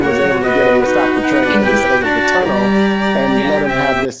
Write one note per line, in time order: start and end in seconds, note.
0.00 0.22 A#3
0.00 0.83 F#4
0.00 0.43 C#5
0.00 0.41 F#5
0.22 0.41 F#3
0.41 1.62 B3
0.41 0.83 B4
0.41 0.80 D#5
0.80 1.44 D#4
0.80 1.22 F#4
0.80 1.21 B4
1.22 2.03 B4
1.22 1.62 F#5
1.44 1.63 D4
1.63 2.02 E4
1.63 2.01 G4
1.63 2.03 G5
2.01 2.42 D4
2.01 2.42 F#4
2.01 3.67 D5
2.01 2.44 A5
2.43 3.65 G3
2.43 4.05 G4
2.43 3.64 A#5
3.64 4.05 C4
3.64 4.05 E5
3.64 4.05 G5